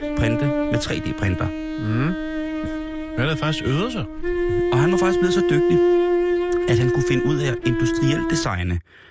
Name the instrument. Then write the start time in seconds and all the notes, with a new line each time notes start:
viola
0.00 D4
0.85 D#4
4.21 F4
7.62 E4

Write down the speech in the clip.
printe med 3D-printer. Mm. Han havde faktisk øvet sig. Og han var faktisk blevet så dygtig, at han kunne finde ud af industrielt designe.